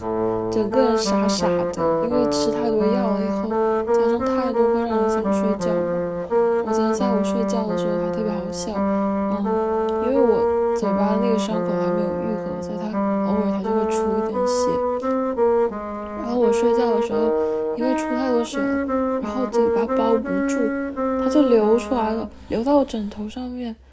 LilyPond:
\new Staff \with { instrumentName = "bassoon" } { \time 4/4 \tempo 4 = 86 a,4 a8 g8 f8 e8 d4 | g4 a8 ais8 c'8 ais8 a8 g8 | f4 ais8 a8 g4 f4~ | f8 g4 a4 ais4 g8~ |
g8 f2 g4 a8~ | a8 b4 c'8 ais8 gis4 ais8~ | ais8 dis4 dis'4 cis'8 c'8 gis8 | ais8 c'8 cis'4 c'4 gis4 | }